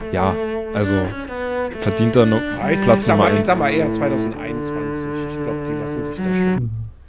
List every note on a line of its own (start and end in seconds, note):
0.00 0.82 A3
0.82 1.04 D4
1.10 1.28 C#4
1.28 1.71 B3
1.73 2.16 A3
2.17 2.60 D4
2.60 3.02 G3
3.02 3.45 A3
3.45 4.32 A2
4.33 6.16 D3
6.17 6.58 F#3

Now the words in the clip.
ja, also verdient er no ja, ich, Platz ich Nummer mal, 1. Ich sag mal eher 2021. Ich glaube, die lassen sich da schon, mhm.